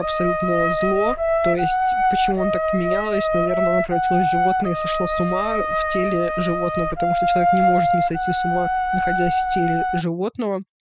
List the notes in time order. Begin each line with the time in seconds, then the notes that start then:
0.00 D#5
1.17 E5
1.56 F#5
2.35 D#5
3.47 E5
3.88 F#5
4.63 D#5
6.95 F5
8.12 F#5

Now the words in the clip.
абсолютно зло, то есть, почему он так поменялось? Наверное, она превратилась в животное и сошла с ума в теле животного, потому что человек не может не сойти с ума, находясь в теле животного.